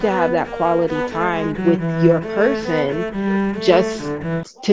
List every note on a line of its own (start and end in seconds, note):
0.00 0.44 B3
0.46 0.88 A#3
0.88 1.11 B3
1.11 1.33 A3
1.33 1.55 G#3
1.57 1.79 F#3
1.79 2.22 E3
2.22 2.64 A3
2.64 2.86 B3
2.91 3.12 A3
3.12 3.54 G3
3.54 3.99 A3
3.99 4.21 D3
4.22 4.43 E3